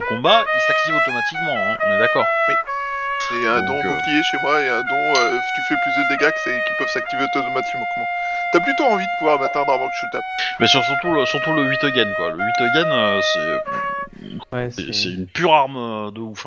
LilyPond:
\new Staff \with { instrumentName = "trumpet" } { \time 4/4 \tempo 4 = 136 b'8 cis''8 dis''4 e''8 gis''8 fis''8 e''8 | dis''4 e''4 cis''2 | fis''2. f''4 | fis''4 f''4 dis''2 |
f''1~ | f''2. fis''4 | f''4 dis''2. | f''4 dis''2 cis''4 | }